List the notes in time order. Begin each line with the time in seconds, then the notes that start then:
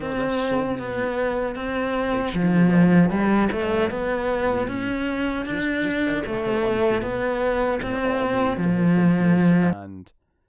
0.00 C4
0.78 B3
1.55 C4
2.33 F3
3.10 G3
3.52 A3
3.90 B3
4.67 C#4
5.45 D4
6.26 A3
7.01 B3
7.82 C4
8.57 F3